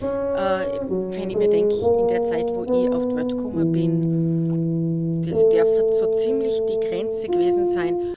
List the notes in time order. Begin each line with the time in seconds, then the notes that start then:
0.00 C#4
0.88 F#3
1.33 G#3
1.81 A#3
2.67 B3
3.53 E3
5.31 A3
7.28 F4